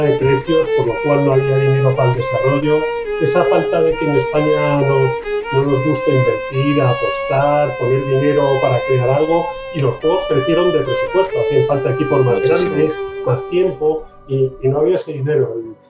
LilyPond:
\new Staff \with { instrumentName = "violin" } { \time 4/4 \tempo 4 = 138 a'8 ais'8 c''8 a'8 ais'4 gis'4~ | gis'8 ais'8 c''4 ais'4 gis'4~ | gis'4 ais'4 c''4 ais'4 | gis'8 ais'8 c''2 cis''4~ |
cis''4 c''2.~ | c''2. d''4~ | d''4 c''8 ais'8 a'4 g'4~ | g'1 | }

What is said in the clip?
de precios, por lo cual no había dinero para el desarrollo, esa falta de que en España no, no nos gusta invertir, apostar, poner dinero para crear algo y los juegos crecieron de presupuesto, hacían falta equipos más Muchísimo. grandes, más tiempo y, y no había ese dinero.